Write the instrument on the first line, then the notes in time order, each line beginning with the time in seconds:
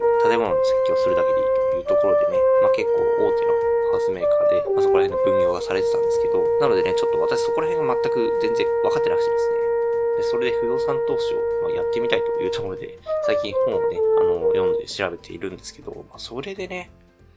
horn
0.00 A#4
0.47 C5
1.86 D5
2.31 C5
2.77 A#4
4.19 D5
4.65 G4
5.10 C5
5.57 A#4
13.06 D#5
13.23 D5
13.51 C5
13.72 A#4
13.94 A4
14.41 A#4